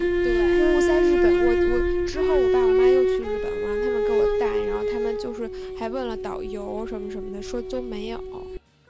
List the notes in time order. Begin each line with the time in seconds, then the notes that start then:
0.00 F4
2.14 F#4
3.23 G#4
5.36 F#4